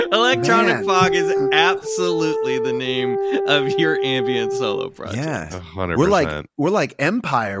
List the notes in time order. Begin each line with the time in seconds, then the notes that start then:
0.00 F4
0.76 G4
1.82 A4
2.84 G4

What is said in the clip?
Electronic Man. Fog is absolutely the name of your ambient solo project. yeah. A hundred We're like we're like empire.